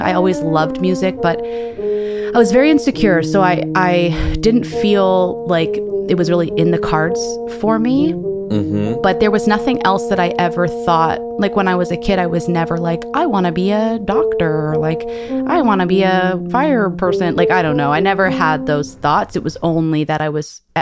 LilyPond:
\new Staff \with { instrumentName = "tuba" } { \time 4/4 \tempo 4 = 102 dis'8 d'8 c'4 ais4 gis4 | ais4 dis2. | ais4. gis8 g4 gis4 | ais4 dis8 f8 g8 dis8 ais4~ |
ais1~ | ais1 | a4 ais4 c'4 f4~ | f4 g8 a8 b8 g8 c'4 | }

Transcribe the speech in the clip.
I always loved music, but I was very insecure, so I I didn't feel like it was really in the cards for me Mm-hmm. but there was nothing else that I ever thought. Like when I was a kid, I was never like, I want to be a doctor or like, I want to be a fire person. Like, I don't know. I never had those thoughts. It was only that I was